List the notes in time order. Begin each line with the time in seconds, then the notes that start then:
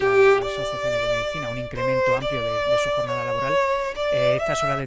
0.00 G4
0.41 D5
1.76 C5
2.21 D5
3.07 C#5
3.95 D5
4.38 E5